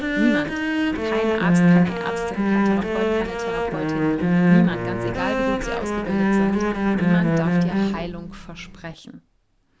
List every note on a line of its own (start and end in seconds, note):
0.00 0.47 D4
0.48 0.95 D#4
0.96 1.40 A3
1.40 1.87 F3
1.87 2.34 A#3
2.35 2.81 G3
2.82 3.25 A3
3.25 3.72 A#3
3.72 4.18 D#3
4.21 4.68 F3
4.68 5.14 A#2
5.14 5.61 C4
5.62 5.81 A#3
5.81 6.04 G#3
6.08 6.53 G3
6.53 6.75 G#3
6.75 6.98 G3
7.00 7.23 F3
7.23 7.44 E3
7.44 7.68 F3
7.71 7.94 G3